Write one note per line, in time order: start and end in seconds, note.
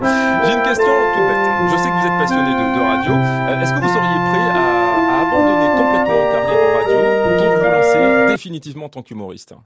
0.00 0.38 C4
0.00 0.76 E4
0.00 5.33 C5
0.00 0.78 G5
0.39 0.75 A#3
0.75 1.13 A3
0.75 3.05 F4
0.75 2.30 A5
1.15 1.53 G3
1.58 2.28 F3
2.28 3.03 C4
2.28 3.81 G5
3.05 3.80 C3
3.05 3.81 E4
3.80 4.53 F3
3.80 6.08 F4
3.80 6.05 A5
4.53 4.91 F4
4.93 5.31 E4
5.33 5.72 D4
5.33 6.84 D5
5.72 6.08 C4
6.05 6.46 A#3
6.05 6.46 G4
6.05 7.57 A#5
6.47 6.84 A3
6.47 6.84 G#4
6.84 7.22 G3
6.84 8.36 A#4
6.84 7.60 D#5
7.24 7.61 F3
7.60 7.97 A#3
7.60 8.36 D5
7.60 8.36 F5
7.97 8.35 C4